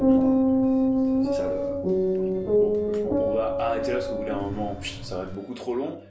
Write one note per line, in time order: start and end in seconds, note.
0.00 1.23 C4
1.23 1.84 C#4
1.84 2.45 F#3
2.46 3.08 G#3
3.10 4.34 C#4